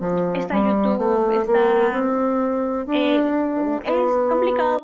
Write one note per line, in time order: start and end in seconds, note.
0.00 0.48 F3
0.51 0.98 G3
0.98 1.45 A3
1.46 1.91 A#3
1.91 2.86 C4
2.86 3.81 D4
3.84 4.79 B3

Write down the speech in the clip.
está YouTube, está... Eh, es complicado,